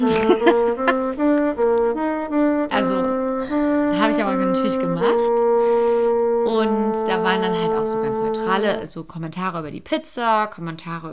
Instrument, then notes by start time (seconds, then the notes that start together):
bassoon
0.00 A3
0.38 A#3
0.76 C4
1.17 D4
1.56 A#3
1.94 D#4
2.30 D4
2.70 C4
3.48 D4
4.24 C4
4.98 A#3
6.51 A3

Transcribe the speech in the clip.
Ne? also, habe ich aber natürlich gemacht. Und da waren dann halt auch so ganz neutrale, also Kommentare über die Pizza, Kommentare